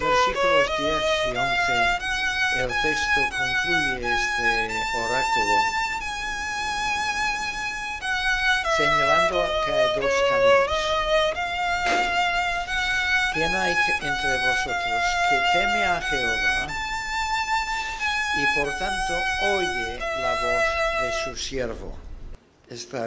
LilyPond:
\new Staff \with { instrumentName = "violin" } { \time 4/4 \tempo 4 = 90 b'8 cis''8 dis''4 f''4 fis''4 | gis''4 fis''4 gis''4 a''4~ | a''4 gis''2. | fis''4 e''4 dis''4 cis''4 |
dis''4 f''2 fis''4 | gis''4 fis''4 f''2 | fis''4 a''2 gis''4 | fis''2 e''2 | }